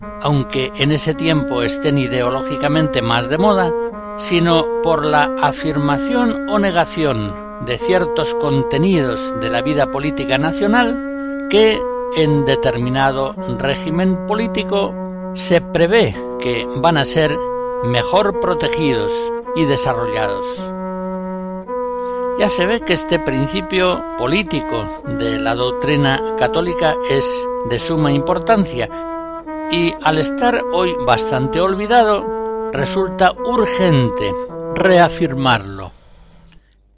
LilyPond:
\new Staff \with { instrumentName = "bassoon" } { \time 4/4 \tempo 4 = 54 gis4 cis'4 c'4 ais8 gis8 | ais8 c'8 cis'4 gis4 ais4 | c'4 cis'4. b8 ais8 gis8 | fis2~ fis8 b,4 b8~ |
b8 ais4 b4 fis4 b8~ | b8 dis'4 e'8 dis'8 cis'8 b8 a8 | b4 e4 e'8 dis'8 cis'8 b8 | a8 gis8 a8 fis8 b4 e4 | }